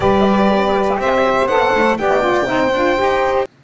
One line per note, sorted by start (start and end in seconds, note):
0.00 0.96 G3
0.00 1.48 G4
0.00 0.99 B4
0.00 0.98 D5
0.97 1.45 C4
0.97 1.99 C5
0.97 1.47 E5
1.45 1.70 B3
1.45 1.97 A4
1.45 1.97 F#5
1.74 1.99 A3
1.97 2.49 B3
1.97 2.20 G4
1.97 2.48 D5
1.97 3.46 G5
2.20 2.44 F4
2.45 2.73 C4
2.45 2.70 D#4
2.45 3.46 C5
2.73 2.98 D4
2.73 2.96 F4
2.96 3.46 D#4
2.96 3.46 G4